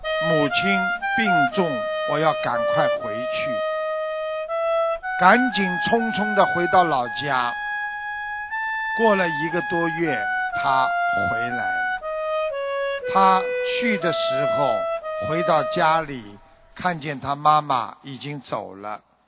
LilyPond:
\new Staff \with { instrumentName = "clarinet" } { \time 4/4 \tempo 4 = 120 dis''4 f''4 g''8 f''8 dis''4~ | dis''4 d''4 dis''2~ | dis''4 e''4 fis''4 gis''4 | fis''2 gis''2~ |
gis''4 a''2 gis''4 | fis''4 f''2 fis''4 | dis''4 cis''4 b'2 | e''2 dis''2 | }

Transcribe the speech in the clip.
母亲病重，我要赶快回去。”赶紧匆匆的回到老家。过了一个多月，他回来了。他去的时候，回到家里，看见他妈妈已经走了。